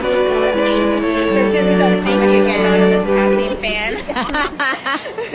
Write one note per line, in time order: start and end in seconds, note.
0.00 0.25 B3
0.00 0.51 F#4
0.00 1.01 B4
0.00 1.01 D5
0.27 0.52 A3
0.52 1.02 G#3
0.52 1.50 E4
1.01 1.27 A3
1.01 2.02 A4
1.01 1.51 C#5
1.29 1.54 G3
1.50 2.03 F#3
1.50 3.52 D4
1.50 2.02 D5
2.03 2.53 G3
2.03 2.55 G4
2.03 2.55 B4
2.55 3.02 F#3
2.55 3.05 A4
2.55 3.04 D5
3.02 3.53 G3
3.02 3.56 G4
3.02 3.55 B4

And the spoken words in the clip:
nice. So as soon as we start the Thank comic you, again, anonymous passing fan. as